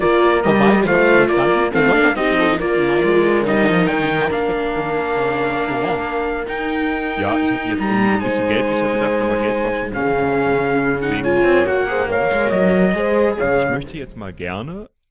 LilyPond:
<<
  \new Staff \with { instrumentName = "trumpet" } { \time 4/4 \tempo 4 = 139 d''4 dis''4 f''4 d''4 | f''4 dis''4 d''2 | dis''4 g''4 f''2~ | f''2. g''4~ |
g''2 ais''4 gis''4~ | gis''2. f''4~ | f''4. fis''8 gis''4 fis''4 | f''4 dis''2 f''4 | }
  \new Staff \with { instrumentName = "horn" } { \time 4/4 ais'2 c''4 ais'4 | a'4 g'8 a'8 ais'2~ | ais'1~ | ais'1~ |
ais'2. c''4~ | c''2. gis'4~ | gis'2 cis''4. c''8 | cis''2 c''4 cis''4 | }
  \new Staff \with { instrumentName = "viola" } { \time 4/4 f'4 g'4 f'2 | c'8 d'8 dis'4 f'2 | dis'2 d'2~ | d'2. dis'4~ |
dis'1~ | dis'2. cis'4~ | cis'4. dis'8 f'4 fis'8 gis'8 | ais'2 gis'2 | }
  \new Staff \with { instrumentName = "cello" } { \time 4/4 ais4 g4 a4 ais4 | a8 ais8 c'4 ais4 gis4 | g8 f8 dis4 ais2~ | ais2. dis'4~ |
dis'2 g4 gis4~ | gis2. cis4~ | cis2~ cis8 c'8 ais4~ | ais8 gis8 fis4 gis4 cis4 | }
>>